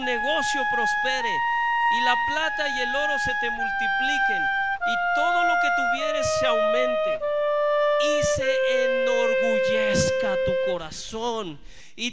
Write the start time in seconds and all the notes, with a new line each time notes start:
0.00 G#5
1.19 A#5
2.41 G#5
3.57 G5
4.79 F5
5.97 D#5
7.19 D5
8.38 C5